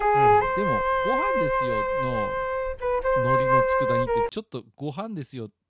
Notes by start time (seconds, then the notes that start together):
0.00 G#4
0.41 C5
2.80 B4
3.03 C5
4.06 A#4